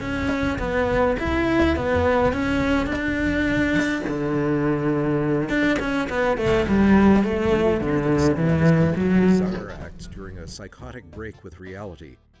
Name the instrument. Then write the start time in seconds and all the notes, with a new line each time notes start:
cello
0.00 C#4
0.58 B3
1.19 E4
1.76 B3
2.32 C#4
2.86 D4
4.07 D3
5.49 D4
5.79 C#4
6.09 B3
6.37 A3
6.68 G3
7.23 A3
7.80 D3
8.36 E3
8.96 F#3